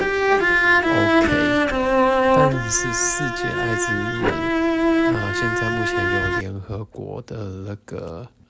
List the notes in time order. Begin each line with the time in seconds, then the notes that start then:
0.00 G4
0.40 F4
0.82 E4
1.26 D4
1.70 C4
2.51 F4
4.29 E4
5.14 F4